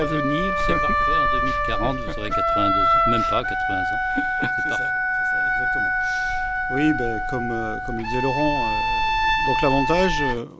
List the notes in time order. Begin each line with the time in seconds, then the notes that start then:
0.00 D5
2.30 E5
3.42 F#5
8.02 A5